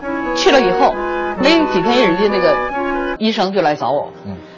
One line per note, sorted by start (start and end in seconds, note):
0.00 0.22 C#4
0.00 0.46 E4
0.00 0.89 C#5
0.00 0.45 G#5
0.22 0.45 B3
0.45 0.90 A#3
0.45 0.91 F#4
0.45 0.89 F#5
0.89 1.35 G#3
0.89 1.35 F4
0.89 1.34 B4
0.89 1.35 G#5
1.35 1.57 F#3
1.35 2.70 F#4
1.35 1.57 A4
1.35 2.26 A5
1.57 1.79 G#3
1.57 1.80 B4
1.82 2.03 A3
1.82 2.26 C#5
2.03 2.26 F#3
2.26 2.70 B3
2.26 2.71 D5
2.26 3.16 G#5
2.70 3.15 C#4
2.70 3.16 F4
2.70 2.93 C#5
2.93 3.16 B4